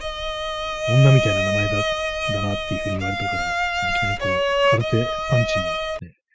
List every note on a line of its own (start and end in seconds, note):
0.00 2.97 D#5
3.00 4.19 F5
4.20 4.79 C#5
4.80 5.98 D#5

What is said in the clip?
女みたいな名前だ、だなっていうふうに言われたから、ね、いきなりこう、空手パンチに、ね、